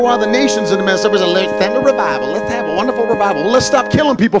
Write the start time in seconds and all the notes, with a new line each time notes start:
0.00 G#3 D#4 G#5
0.06 C5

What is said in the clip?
why the nation's in a mess. Everybody's like, let's send a revival. Let's have a wonderful revival. Well, let's stop killing people